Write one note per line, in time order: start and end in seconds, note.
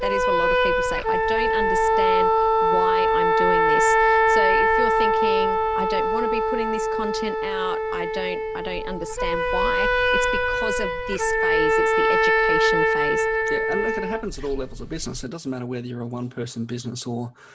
0.00 1.02 B4
1.04 9.17 A4
9.17 11.18 B4
11.18 14.23 A4